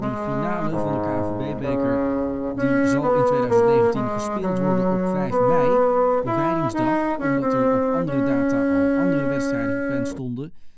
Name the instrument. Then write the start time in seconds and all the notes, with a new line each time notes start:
bassoon
0.00 G#3
0.70 G#2
1.62 C#3
2.56 C#4
3.01 B3
3.48 A#3
3.94 G#3
4.42 F#3
5.29 B3
6.26 E4
6.73 D#4
7.18 C#4
7.41 C4
8.06 C#4